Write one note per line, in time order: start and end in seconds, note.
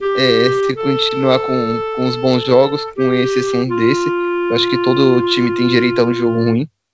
0.00 0.74 G4
0.74 2.93 A4
2.96 3.67 G4
3.67 6.57 F4